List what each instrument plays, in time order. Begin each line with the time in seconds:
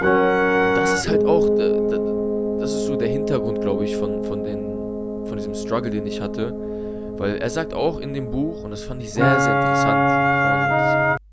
0.00 tuba F#3, trombone C#4, horn A#4, trumpet F#5
1.01 tuba G#3, trombone C4, horn G#4, trumpet D#5
9.17 tuba C#3, trombone C#4, trumpet F5
10.68 trombone D#4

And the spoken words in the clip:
Und das ist halt auch, das ist so der Hintergrund, glaube ich, von, von, den, von diesem Struggle, den ich hatte. Weil er sagt auch in dem Buch, und das fand ich sehr, sehr interessant, und